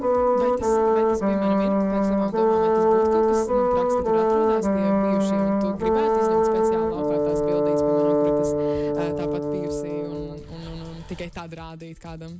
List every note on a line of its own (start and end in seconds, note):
0.00 0.58 B3
0.60 1.17 A3
1.20 2.31 G3
2.31 3.46 A3
3.46 4.03 B3
4.03 4.60 A3
4.60 5.76 G3
5.79 6.93 A3
6.93 10.39 D3